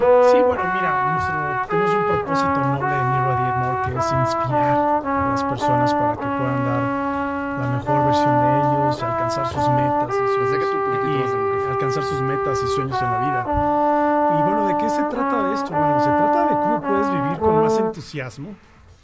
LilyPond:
\new Staff \with { instrumentName = "trombone" } { \time 4/4 \tempo 4 = 107 b4 fis'2 gis'4 | cis'4 fis'2 e'4 | d'4 cis'4 d'4 cis'4~ | cis'2 d'2 |
e'4 d'4 g'2~ | g'2. fis'4 | d'2. cis'4 | d'2 cis'4 a4 | }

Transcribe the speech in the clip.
Sí, bueno, mira, nuestro, tenemos un propósito noble en Irradiate More que es inspirar a las personas para que puedan dar la mejor versión de ellos, alcanzar sus metas y sueños. un poquitito más al micrófono. Alcanzar sus metas y sueños en la vida. Y bueno, ¿de qué se trata de esto? Bueno, se trata de cómo puedes vivir con más entusiasmo,